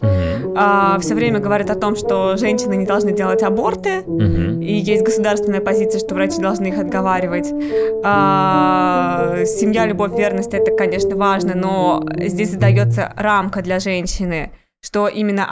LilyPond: \new Staff \with { instrumentName = "tuba" } { \time 4/4 \tempo 4 = 148 cis'4 fis4 f8 dis8 cis4 | fis8 gis8 ais8 fis8 b4 gis4 | a4 fis4 e2 | a4 gis4 a4 d'8 e'8 |
f'8 d'8 b8 cis'8 d'4 a4 | d4 d'4 c'8 ais8 a8 g8 | f4 ais4 a4 g4 | f4 dis4 f4 ais,4 | }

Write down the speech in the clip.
Угу. А, все время говорят о том, что женщины не должны делать аборты. Угу. И есть государственная позиция, что врачи должны их отговаривать. А, семья, любовь, верность– это, конечно, важно, но здесь задается рамка для женщины– что именно